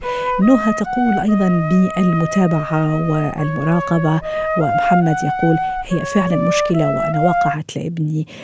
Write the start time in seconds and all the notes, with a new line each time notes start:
0.02 B4
0.41 D#5
0.83 F#5
1.26 D#5
3.35 C#5
4.21 D#5
4.60 F5
5.01 F#5
5.88 C#5
6.29 D5
6.72 E5
7.13 F5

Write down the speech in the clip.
نهى تقول أيضا بالمتابعة المتابعة والمراقبة ومحمد يقول هي فعلا مشكلة وأنا وقعت لابني